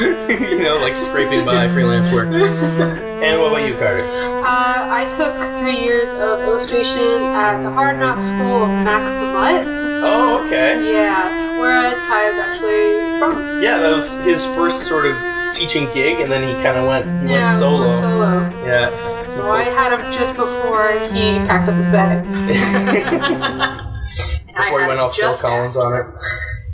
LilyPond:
\new Staff \with { instrumentName = "cello" } { \time 4/4 \tempo 4 = 81 a8 b8 c'4 f4 e4 | a4 b4 c'2 | b4 c'4 c4 g4 | c'4 d'4 dis'4 e'4 |
f'4 e'4 d'4 c'4 | f'4 ais4 c'4 f4~ | f4 ais4 b4 c'8 b8 | a8 g8 f4 g4 c4 | }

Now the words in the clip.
you know, like scraping by freelance work. And what about you, Carter? Uh, I took three years of illustration at the Hard Knock School of Max the Mutt. Oh, okay. Yeah, where Ty is actually from. Yeah, that was his first sort of teaching gig, and then he kind of went he yeah, went solo. Went solo. yeah. So pulled- I had him just before he packed up his bags. before he went off Phil Collins on it.